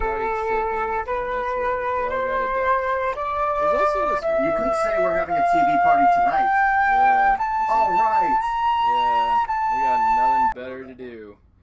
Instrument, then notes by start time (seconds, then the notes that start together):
flute
0.00 A4
1.05 B4
2.09 C5
3.15 D5
4.21 E5
5.27 F5
6.32 G5
7.37 A5
8.40 A#5
9.47 A5